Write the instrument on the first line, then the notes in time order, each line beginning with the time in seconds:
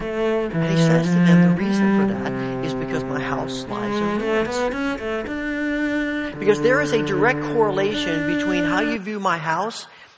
cello
0.00 A3
0.53 E3
1.04 F3
1.59 G3
2.11 C3
3.68 G#3
4.20 A3
4.45 B3
4.72 C#4
4.98 A3
5.26 D4
6.33 D3
7.91 D4